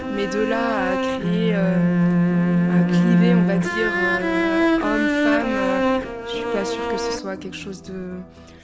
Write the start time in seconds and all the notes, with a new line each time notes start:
0.00 C4
1.22 F3
3.64 F4
4.21 E4
4.82 D4
5.41 C4
6.03 A#3